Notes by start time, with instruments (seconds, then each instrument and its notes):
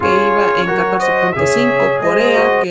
0.00 tuba C#4, trombone F4, horn G#4, trumpet C#5
0.66 tuba F#3, trombone F#4, horn A#4
0.99 horn C5, trumpet D#5
1.32 tuba C#3, trombone G#4, horn C#5, trumpet E5
1.99 tuba G#3, horn C5, trumpet D#5
2.35 trombone F#4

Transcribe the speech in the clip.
que iba en 14.5%, Corea, que